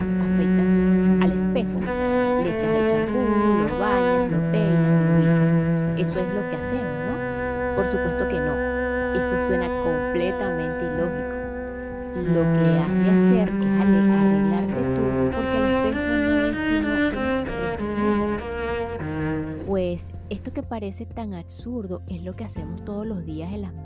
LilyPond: \new Staff \with { instrumentName = "cello" } { \time 4/4 \tempo 4 = 98 fis2. b4 | a4 gis4 b4 e4~ | e2 b2~ | b1~ |
b1 | e4 fis4 g2 | c4 c'4 d'4 dis'8 d'8 | c'8 ais8 gis4 ais4 dis4 | }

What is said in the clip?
afeitas al espejo, le echas el champú, lo bañas, lo peinas y lo vistes. Eso es lo que hacemos, ¿no? Por supuesto que no. Eso suena completamente ilógico lo que has de hacer es arreglarte tú porque el espejo no es sino un reflejo. Pues esto que parece tan absurdo es lo que hacemos todos los días en